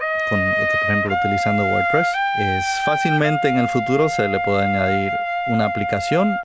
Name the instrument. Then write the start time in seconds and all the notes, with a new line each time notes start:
trumpet
0.00 D#5
1.09 F5
2.13 G5
3.22 F5